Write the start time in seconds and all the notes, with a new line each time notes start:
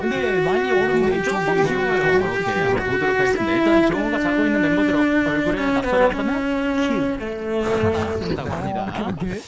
0.00 F#4
1.11 G4
1.65 F#4
2.20 G4
2.78 F#4
3.36 E4
3.92 D4
5.57 C#4
5.83 B3
6.12 C#4
7.19 A3